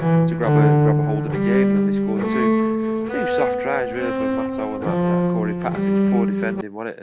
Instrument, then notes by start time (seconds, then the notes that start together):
double bass
0.00 E3
0.43 D3
1.32 G3
2.22 A3
3.08 B3
3.94 C4
4.84 F3
5.73 G3